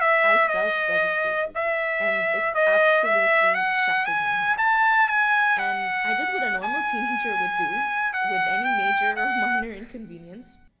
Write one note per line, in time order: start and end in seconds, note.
0.00 0.48 E5
0.48 1.50 D#5
1.55 2.54 E5
2.54 3.04 D#5
3.04 3.54 E5
3.54 4.05 F#5
4.05 4.56 G#5
4.57 5.08 A5
5.08 5.58 G#5
5.58 6.60 F#5
6.61 8.13 G#5
8.13 8.64 F#5
8.64 9.15 G5
9.15 9.66 F#5